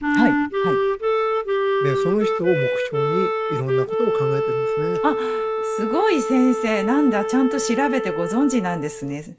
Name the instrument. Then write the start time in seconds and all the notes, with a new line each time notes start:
clarinet
0.01 D4
0.50 G4
0.99 A4
1.45 G4
2.17 A4
2.42 B4
2.91 A4
3.65 G4
3.86 A4